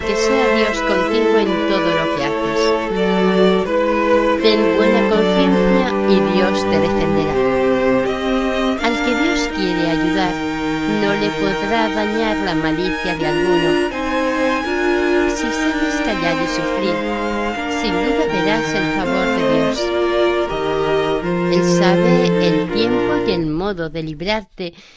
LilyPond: <<
  \new Staff \with { instrumentName = "violin" } { \time 4/4 \tempo 4 = 82 e''2 d''4 cis''4 | d''4 b'4 c''4 d''8 c''8 | b'2 c''4 dis''4 | f''4 g''2.~ |
g''4. gis''8 ais''4 gis''4~ | gis''4 g''2 f''4~ | f''4 g''4 f''8 dis''8 d''4 | dis''4 c''2 ais'4 | }
  \new Staff \with { instrumentName = "violin" } { \time 4/4 c''4 b'8 a'8 b'4 a'4~ | a'4 b'4 a'2 | g'1 | ais'1~ |
ais'2. c''4 | ais'2 c''2 | ais'2 c''4 ais'4~ | ais'2 a'4 f'4 | }
  \new Staff \with { instrumentName = "viola" } { \time 4/4 a'4 e'2. | fis'4 e'2 d'4~ | d'2 c'2 | d'4 dis'2.~ |
dis'2 f'4 dis'4 | f'4 dis'2. | d'4 dis'4 c'4 f'4 | g'4 f'4. dis'8 d'4 | }
  \new Staff \with { instrumentName = "cello" } { \time 4/4 a4 gis2 a4 | fis4 gis4 a8 g8 fis4 | g4 g,4 c4 c'4 | ais4 dis'4 dis2 |
dis'2 d'4 c'4 | d'4 dis'8 d'8 c'8 ais8 gis4 | ais4 dis4 a4 ais4 | dis4 f2 ais,4 | }
>>